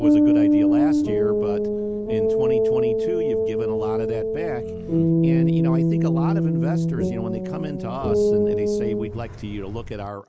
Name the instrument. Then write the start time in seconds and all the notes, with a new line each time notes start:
tuba
0.00 D4
1.05 G#3
2.06 A3
4.88 E3
6.98 F#3
8.03 G#3